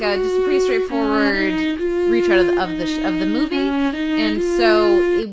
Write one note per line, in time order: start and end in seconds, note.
0.00 0.87 F#4
0.89 1.33 C#4
1.33 1.76 D#4
1.78 2.63 F4
2.63 3.50 D#4
3.51 3.92 C#4
3.92 4.35 D#4
4.35 5.22 F4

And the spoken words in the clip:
uh, just a pretty straightforward retread of the of the, sh- of the movie. And so it